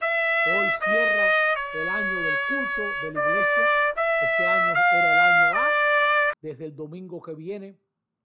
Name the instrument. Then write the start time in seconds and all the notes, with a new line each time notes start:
trumpet
0.01 E5
0.81 D#5
1.55 C#5
3.15 D5
3.96 E5
4.74 F5
5.53 D5